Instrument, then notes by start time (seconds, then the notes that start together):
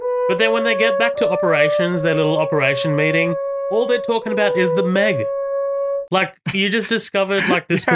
horn
0.00 B4
0.38 C#5
1.15 D5
1.91 C#5
4.20 B4
4.92 C#5